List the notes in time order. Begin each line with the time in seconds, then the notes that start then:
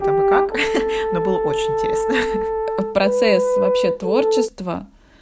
0.00 G4
0.50 A4
3.00 B4
4.01 A4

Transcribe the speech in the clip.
там и как, но было очень интересно. Процесс вообще творчества,